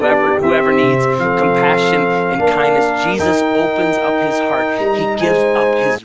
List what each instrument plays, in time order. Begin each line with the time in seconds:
0.00 tuba B3, trombone D4, horn G4, trumpet D5
0.40 trombone C4, tuba C4, trumpet E5
0.82 tuba C3
1.18 tuba F3, horn A4, trumpet F5
2.38 tuba A#3, trombone D4, horn A#4
3.19 tuba D#4, trombone D#4, trumpet G5
4.78 tuba G3, trumpet A#5
5.19 tuba G#3, horn C5, trumpet G#5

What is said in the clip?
whoever, whoever needs compassion and kindness. Jesus opens up his heart. He gives up his